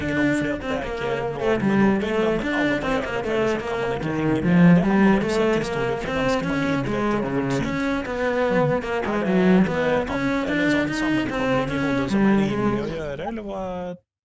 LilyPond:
\new Staff \with { instrumentName = "cello" } { \time 4/4 \tempo 4 = 149 d'4. c'8 ais4. a8 | g4 a4 d'4 c'8 ais8 | a4 ais4 dis4 f4 | g4 a4 ais4 c'4 |
cis'4 gis4 cis4 cis'4 | b2 ais8 gis8 fis4 | b4 cis'4 d'4 dis'4 | c'4 cis'4 g4 gis4 | }